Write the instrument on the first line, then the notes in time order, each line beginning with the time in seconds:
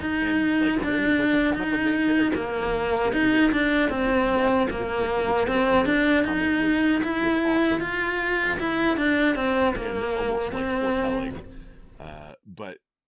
cello
0.00 D#4
0.83 D4
1.54 D#4
2.34 A#3
3.12 D#4
3.51 D4
3.89 C4
4.70 A#3
5.47 C4
5.85 D4
6.24 D#4
7.03 E4
7.80 F4
8.59 E4
8.97 D4
9.35 C4
9.75 A#3
10.52 C4